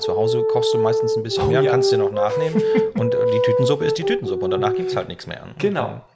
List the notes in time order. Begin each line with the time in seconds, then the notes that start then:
0.00 A4
1.29 G4
2.12 C5
2.29 B4
2.51 A4
2.96 B4
3.78 A4
4.00 G4
4.23 F#4